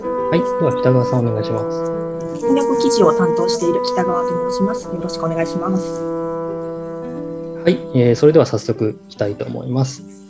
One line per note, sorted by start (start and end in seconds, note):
0.00 1.20 B3
1.22 2.40 E3
2.40 3.59 A#3
3.59 4.79 B3
4.81 8.41 E3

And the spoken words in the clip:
はい、では北川さんお願いします。翻訳記事を担当している北川と申します。よろしくお願いします。はい、えー、それでは早速いきたいと思います、